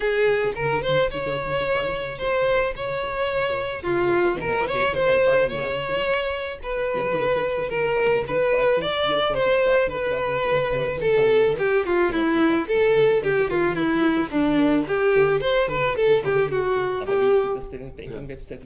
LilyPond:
\new Staff \with { instrumentName = "violin" } { \time 4/4 \tempo 4 = 109 gis'4 ais'8 c''8 cis''2 | c''4 cis''2 f'4 | ais'8 cis''8 c''4 cis''2 | b'2 ais'4 b'4 |
d''4 c''4 b'2 | a'4 g'8 f'8 e'4 a'4 | g'8 f'8 e'4 d'4 g'4 | c''8 b'8 a'8 g'8 fis'4 g'4 | }